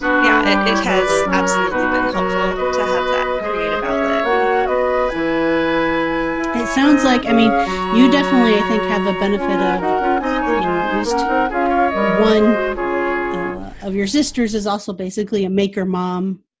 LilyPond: <<
  \new Staff \with { instrumentName = "flute" } { \time 4/4 \tempo 4 = 141 b'4. cis''8 d''4 cis''4 | b'4 cis''4 dis''2~ | dis''4 e''4 fis''4 dis''4 | gis''1~ |
gis''4 f''4 ais''2~ | ais''2 gis''4 fis''4 | gis''2 fis''4 f''4 | dis''2 cis''2 | }
  \new Staff \with { instrumentName = "oboe" } { \time 4/4 fis'4 g'4 b'4 ais'4 | fis'4 ais'4 b'2 | c''4 cis''2 b'4~ | b'2.~ b'8 cis''8 |
dis''4 cis''2.~ | cis''2~ cis''8 b'8 ais'4 | dis''8 cis''8 c''4 ais'4 gis'8 cis''8~ | cis''4 c''4 gis'2 | }
  \new Staff \with { instrumentName = "clarinet" } { \time 4/4 d'4. e'8 fis'8 g'8 cis'8 fis'8 | dis'4 fis'2. | gis'2 fis'2 | e'1 |
dis'4 gis'4 fis'2~ | fis'2 f'4 fis'8 f'8 | dis'4 f'8 dis'8 cis'8 dis'8 f'4 | ais'4 gis'8 fis'8 f'2 | }
  \new Staff \with { instrumentName = "bassoon" } { \time 4/4 b8 a8 g4 fis8 e8 fis4 | b,4 fis4 b2 | gis4 cis'4 ais4 b4 | e2. e'4 |
c'4 cis'4 fis2~ | fis2 cis'4 dis'8 cis'8 | c'8 ais8 gis4 ais8 c'8 cis'4 | g4 gis4 cis2 | }
>>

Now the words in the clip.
yeah, it, it has absolutely been helpful to have that creative outlet. And it sounds like, I mean, you definitely, I think, have a benefit of, uh, you know, at least one uh, of your sisters is also basically a maker mom